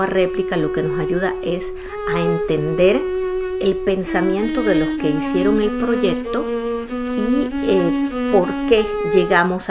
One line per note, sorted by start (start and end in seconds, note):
0.01 1.88 F#4
1.88 2.48 G#4
2.48 4.05 F#4
4.06 4.37 E4
4.38 4.98 D#4
4.98 5.61 C#4
5.63 6.24 B3
6.24 6.87 A#3
6.89 7.51 B3
7.51 8.11 C#4
8.11 8.42 B3
8.42 8.74 C#4
8.76 9.38 G#4